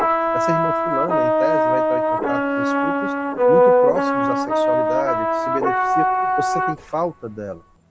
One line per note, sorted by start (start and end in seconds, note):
0.00 1.09 E4
1.09 2.22 D#4
2.23 3.36 C#4
3.36 3.93 B3
3.95 4.48 C#4
4.48 5.05 D#4
5.05 5.62 E4
5.63 6.76 F#4